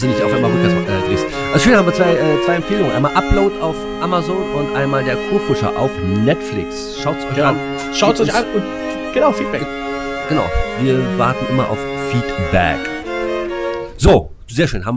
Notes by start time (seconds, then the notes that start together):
0.00 G#3 D#4 G#4 C5
0.40 F3 F4 C#5
0.84 D#3 F#4 A#4 D#5
1.11 C5
1.31 C#3 G#4 C#5 F5
1.73 G#3 C5 D#5
1.94 F#4
2.15 A#3 F4 A#4 C#5
2.60 C4 D#4 G#4 D#5
3.04 C#4 F5
3.47 G#3 C4 D#5
6.93 C#4 F5
7.40 C#3
7.81 C#4
8.26 C4 D#4 D#5
9.11 G#3 G#4 C5
9.56 C#4 C#5 F5
10.23 C4
10.45 A#3 A#4
10.63 G#3
10.84 F#3 D#5
11.29 G#3 G#4 C5
11.70 C#3 C#5 F5
12.17 C#4
12.42 C4
12.61 A#3 C#4 F#5
12.82 D#4
13.02 A3 F4 C5 F5
13.26 D#5
13.47 A#3 A#4 C#5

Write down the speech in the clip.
du nicht auf einmal rückwärts äh, drehst. Also schön haben wir zwei, äh, zwei Empfehlungen. Einmal Upload auf Amazon und einmal der Kurfuscher auf Netflix. Schaut's euch Genau. an. Schaut Gebt euch an und genau, Feedback. Genau, wir warten immer auf Feedback. So, sehr schön, haben